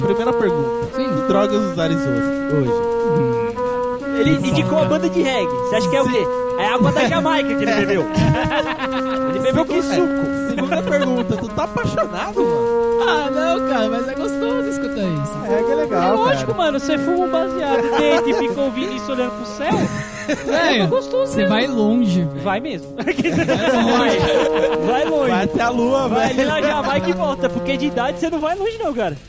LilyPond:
\new Staff \with { instrumentName = "bassoon" } { \time 4/4 \tempo 4 = 68 ais4 c'4 cis'4 ais4 | b8 cis'8 fis4 b2 | cis'4 dis'4 c'4 cis'4 | fis4 gis4 ais4 c'4 |
cis'4 gis8 ais8 c'8 gis8 cis'8 c'8 | ais4 gis2 cis4~ | cis2. dis4~ | dis4 gis,4 gis8 fis8 f4 | }